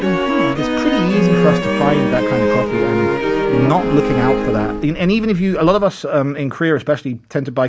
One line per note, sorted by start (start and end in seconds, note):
0.00 0.57 A#3
0.00 0.54 C#4
0.00 0.29 F#4
0.00 0.55 C#5
0.29 0.55 E4
0.55 1.62 B3
0.55 1.11 B3
0.55 1.10 D#4
0.55 1.08 D#5
1.08 1.61 F3
1.08 1.63 G#4
1.08 2.15 C#5
1.61 2.15 G3
1.61 2.16 A#3
1.61 2.70 D#4
2.16 2.70 G#3
2.16 3.22 G#3
2.16 2.66 C5
2.66 3.23 C#3
2.66 3.73 A#4
2.72 3.20 F4
3.20 3.77 D#3
3.20 3.75 G3
3.20 3.47 D#4
3.50 3.74 C#4
3.74 4.85 G#2
3.74 4.86 D#3
3.74 4.81 C4
3.74 4.84 G#4